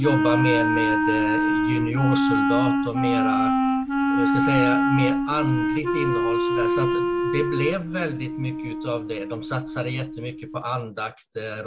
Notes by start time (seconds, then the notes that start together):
0.00 D#4
1.92 C#4
2.92 C4
3.86 C#4
5.30 D#4
5.82 F4
7.76 D#4